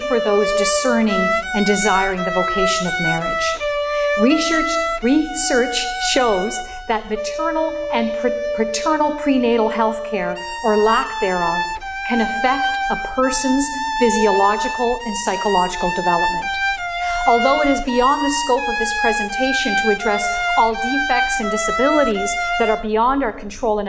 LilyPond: \new Staff \with { instrumentName = "violin" } { \time 4/4 \tempo 4 = 84 d''4. e''8 fis''4 e''4 | fis''8 e''8 d''4 e''4 fis''4~ | fis''2 d''2~ | d''2~ d''8 ais''4 a''8~ |
a''8 g''2 a''4.~ | a''4 ais''4 a''4 g''8 f''8~ | f''4 ais''4 gis''4 g''4 | f''4 g''4 e''4 f''4 | }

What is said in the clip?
for those discerning and desiring the vocation of marriage. Research, research shows that maternal and paternal prenatal health care, or lack thereof, can affect a person's physiological and psychological development. Although it is beyond the scope of this presentation to address all defects and disabilities that are beyond our control and